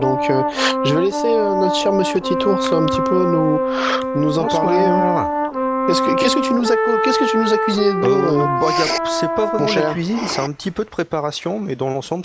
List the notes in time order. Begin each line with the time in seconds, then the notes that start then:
0.00 D4
0.54 C4
1.09 D4
2.20 C4
4.44 D4
5.52 C4
6.64 A4
7.76 G4
8.33 F4
8.87 E4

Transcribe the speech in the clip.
Donc euh, je vais laisser euh, notre cher Monsieur Titours un petit peu nous nous en parler. hein. Qu'est-ce que qu'est-ce que tu nous as qu'est-ce que tu nous as cuisiné de Euh, euh bah, c'est pas vraiment de la cuisine, c'est un petit peu de préparation, mais dans l'ensemble,